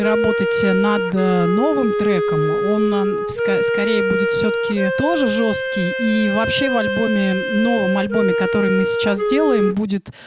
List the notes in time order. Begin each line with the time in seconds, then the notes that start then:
0.00 A#4
1.14 G#4
3.35 A#4
4.75 C5
8.09 A#4
9.16 G#4